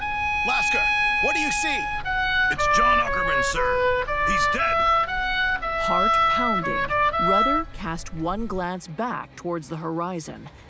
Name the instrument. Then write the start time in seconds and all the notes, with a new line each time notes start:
oboe
0.00 G#5
2.04 F#5
2.57 D5
3.05 C#5
3.54 B4
4.07 D5
4.58 E5
5.07 F#5
5.61 E5
6.62 C#5
6.89 D5
7.12 E5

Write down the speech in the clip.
Lascar, what do you see? It's John Ackerman, sir. He's dead. Heart pounding, Rudder cast one glance back towards the horizon.